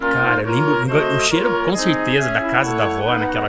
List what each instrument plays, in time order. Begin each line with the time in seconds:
0.00 bassoon A#2, clarinet C#4, oboe F4, flute A#4
0.22 clarinet D#4, flute C5
0.43 bassoon A#3, clarinet F4, oboe A#4, flute C#5
0.86 bassoon A3, clarinet F#4, oboe C5, flute D#5
1.29 bassoon A#3, clarinet F4, oboe A#4, flute C#5
1.71 bassoon C4, clarinet D#4, oboe G#4, flute D#5
2.17 bassoon C#4, clarinet C#4, flute E5
2.39 clarinet E4
2.59 bassoon A3, oboe C#5, flute F#5
3.03 bassoon B3, clarinet D#4, oboe B4
3.27 oboe F#4